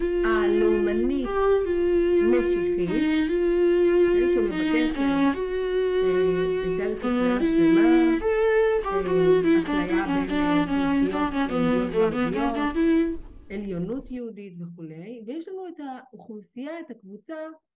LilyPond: \new Staff \with { instrumentName = "viola" } { \time 4/4 \tempo 4 = 146 f'2. g'4 | f'2. dis'4 | f'2. dis'4 | cis'4 fis'2.~ |
fis'4 b4 e'2 | a'4. g'8 fis'4 e'8 d'8 | e'8 cis'8 d'4 cis'4 d'8 cis'8 | b4 a8 b8 cis'8 d'8 e'4 | }